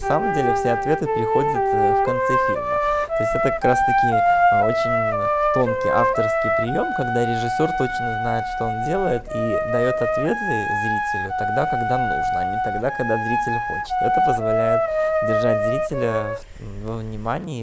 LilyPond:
\new Staff \with { instrumentName = "flute" } { \time 4/4 \tempo 4 = 117 g'2 a'4 g'4 | c''4 d''4 e''4 g''4 | f''4 e''4 d''4 c''4 | e''4 fis''2.~ |
fis''2 dis''2 | gis''2 fis''2~ | fis''4 gis''2 fis''4 | e''4 dis''2 cis''4 | }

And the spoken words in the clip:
самом деле все ответы приходят э, в конце фильма. То есть это как раз-таки э, очень тонкий авторский прием, когда режиссер точно знает, что он делает, и дает ответы зрителю тогда, когда нужно, а не тогда, когда зритель хочет. Это позволяет держать зрителя во внимании